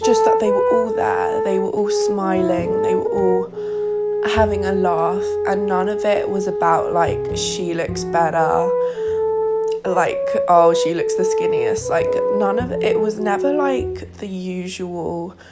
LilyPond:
\new Staff \with { instrumentName = "horn" } { \time 4/4 \tempo 4 = 137 a'4 b'4 a'2 | gis'4 e'4 a'4 ais'4 | gis'1~ | gis'1~ |
gis'2 fis'4 b'4~ | b'8 a'2 b'8 cis''4 | b'4 a'2 b'4~ | b'4 a'4 fis'2 | }